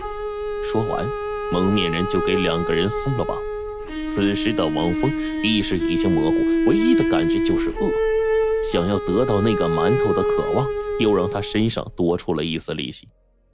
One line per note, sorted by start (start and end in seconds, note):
0.00 3.87 G#4
3.88 5.79 D#4
5.79 7.73 E4
7.75 8.71 A4
8.71 11.61 G#4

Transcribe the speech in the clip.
说完，蒙面人就给两个人松了绑。此时的王峰意识已经模糊，唯一的感觉就是饿，想要得到那个馒头的渴望，又让他身上多出了一丝力气。